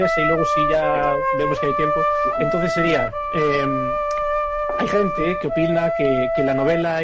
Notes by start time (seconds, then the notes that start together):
0.00 E5
0.36 D5
0.80 C5
1.55 D5
2.32 E5
3.11 D5
5.47 E5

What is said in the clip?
esa y luego si ya Venga. vemos que hay tiempo. Uh -huh. Entonces sería, eh, hay gente que opina que, que la novela